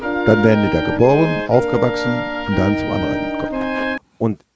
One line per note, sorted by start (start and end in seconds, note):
0.00 0.52 D4
0.00 0.49 F4
0.00 1.00 A#4
0.00 0.50 F5
0.49 0.74 D#4
0.49 1.00 D#4
0.49 0.99 G5
0.76 1.01 D4
0.99 1.50 G#3
0.99 1.51 D#4
0.99 1.49 C5
0.99 1.49 G#5
1.49 2.51 A#3
1.49 2.52 D4
1.49 3.49 A#4
1.49 2.50 F5
2.50 3.00 D#4
2.50 3.98 D#4
2.50 3.50 G5
3.00 3.50 D4
3.50 3.98 C4
3.50 3.98 C5
3.50 3.98 G#5